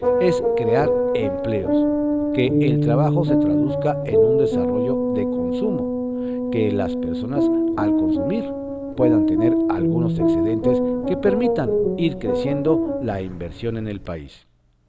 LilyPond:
\new Staff \with { instrumentName = "tuba" } { \time 4/4 \tempo 4 = 147 b4 ais4 b4 cis'4 | d'2 d2 | d'4 cis'4 a4 b4~ | b1~ |
b2 e'4 dis'4 | cis'2 dis'4 e'4 | e4 e'4 b4 cis'8 b8 | ais8 gis8 fis4 b8 cis'8 e'8 cis'8 | }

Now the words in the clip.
es crear empleos, que el trabajo se traduzca en un desarrollo de consumo, que las personas al consumir puedan tener algunos excedentes que permitan ir creciendo la inversión en el país.